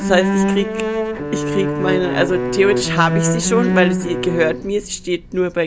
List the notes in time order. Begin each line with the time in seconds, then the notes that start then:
0.00 G3
0.57 A3
1.18 D3
2.03 C#3
2.28 B2
2.83 E3
3.44 F#3
4.02 B2